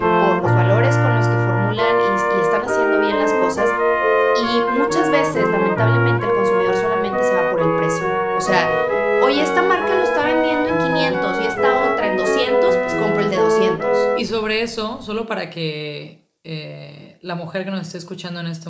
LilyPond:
<<
  \new Staff \with { instrumentName = "trumpet" } { \time 4/4 \tempo 4 = 135 c''4 ais'2. | d''2 ais'4 c''4 | d''8 dis''4. cis''8 c''8 cis''4 | c''4 ais'4 cis''2 |
dis''4 cis''2 dis''4 | e''4 fis''4 gis''4 fis''4 | gis''4 fis''4 e''4 dis''4 | e''2 cis''4 e''4 | }
  \new Staff \with { instrumentName = "horn" } { \time 4/4 f'1 | ais'2 g'4 a'4 | ais'4 c''4 ais'2 | a'4 f'4 ais'2 |
b'2 ais'4 b'4~ | b'4 ais'4 b'2~ | b'4. ais'8 gis'4 fis'4 | b'4 gis'4 e'8 fis'8 gis'4 | }
  \new Staff \with { instrumentName = "trombone" } { \time 4/4 a4 d'2. | f'2 dis'2 | f'2. fis'8 dis'8 | c'8 cis'16 dis'16 cis'4 f'4 fis'4~ |
fis'4 gis'4 fis'2 | gis'4 cis'4 e'4 dis'4 | e'8 dis'8 cis'4 b8 cis'8 dis'8 cis'8 | b2 a4 b4 | }
  \new Staff \with { instrumentName = "tuba" } { \time 4/4 f4 ais,2. | ais2 dis'4 d'8 c'8 | ais4 a4 ais4 dis4 | f4 ais,4 ais4 fis4 |
b4 e4 fis4 b8 ais8 | gis4 fis4 gis8 ais8 b4 | e4 fis4 gis8 ais8 b8 a8 | gis8 fis8 e4 a4 gis4 | }
>>